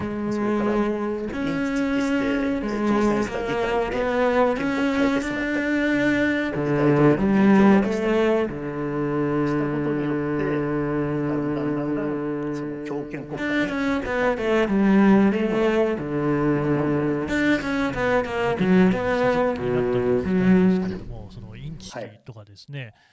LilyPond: \new Staff \with { instrumentName = "cello" } { \time 4/4 \tempo 4 = 92 gis2 cis'2 | gis4 ais4 b4 cis'4 | d'2 d4 g4 | a4 d2.~ |
d1~ | d8 d'8 cis'8 b8 a8 g4 a8~ | a8 d2 d'8 cis'8 b8 | ais8 fis8 b4 b,4 fis4 | }